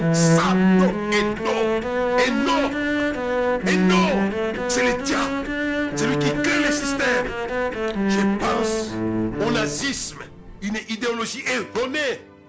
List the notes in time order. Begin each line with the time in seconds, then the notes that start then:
0.00 E3
0.43 F#3
0.91 G#3
1.37 A3
1.82 B3
2.27 C#4
2.72 D4
3.14 B3
3.62 F#3
4.10 G3
4.31 A3
4.56 B3
4.99 C#4
5.46 D4
5.92 D3
6.35 D4
6.80 C#4
7.01 B3
7.27 A#3
7.48 B3
7.74 A3
7.94 G3
8.42 A3
8.88 A2
9.32 D3